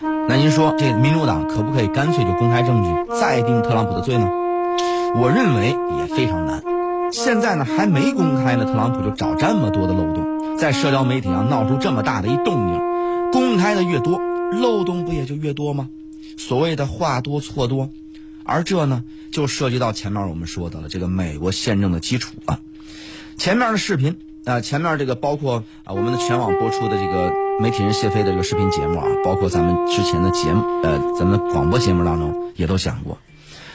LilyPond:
\new Staff \with { instrumentName = "saxophone" } { \time 4/4 \tempo 4 = 59 dis'2 f'4 ais4 | f'2 dis'8 f'8 ais8 dis'16 cis'16 | c'4 dis'4. cis'8 c'4 | f'2. dis'4~ |
dis'1~ | dis'1~ | dis'4. f'8 g'2 | gis'8 g'8 f'2. | }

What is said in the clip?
那您说，这民主党可不可以干脆就公开证据，再定特朗普的罪呢？我认为也非常难。现在呢，还没公开呢，特朗普就找这么多的漏洞，在社交媒体上闹出这么大的一动静。公开的越多，漏洞不也就越多吗？所谓的话多错多，而这呢，就涉及到前面我们说的了，这个美国宪政的基础了。前面的视频啊，前面这个包括啊，我们的全网播出的这个。媒体人谢飞的这个视频节目啊，包括咱们之前的节目，呃，咱们广播节目当中也都讲过，